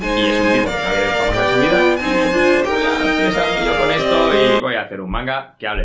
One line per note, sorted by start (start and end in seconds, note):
0.00 0.66 G#3
0.00 0.67 D#4
0.00 0.66 C5
0.00 0.66 G#5
0.66 1.32 A#3
0.66 1.33 A#4
0.66 1.98 D5
0.66 1.32 F5
1.33 2.00 B3
1.33 1.66 G4
1.33 1.96 G5
1.67 2.00 F4
1.96 2.31 C4
1.96 2.33 D#4
1.96 2.66 C5
1.96 2.62 G#5
2.31 2.64 D4
2.31 2.62 F4
2.62 3.31 D#4
2.62 2.79 G4
2.62 2.98 A#4
2.62 3.30 G5
2.82 2.98 G#4
2.98 3.64 A#4
2.98 3.64 D#5
3.31 3.97 A#3
3.31 3.96 F5
3.64 3.96 G#4
3.64 4.29 D5
3.96 4.30 C4
3.96 4.60 G4
3.96 4.60 D#5
4.29 4.60 G#3
4.29 4.60 C5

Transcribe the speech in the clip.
y es un tipo que no había dibujado manga en su vida y dice, pues bueno, voy a expresarme yo con esto y voy a hacer un manga que hable